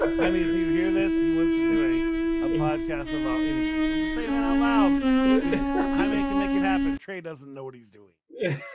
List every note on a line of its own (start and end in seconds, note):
0.00 3.06 E4
3.06 4.23 D#4
4.26 5.01 C#4
5.01 5.40 C4
5.40 6.96 C#4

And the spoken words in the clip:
Jaime, if you hear this, he wants to do a a podcast about. Anyways, I'm just saying that out loud. 'cause Jaime can make it happen. Trey doesn't know what he's doing.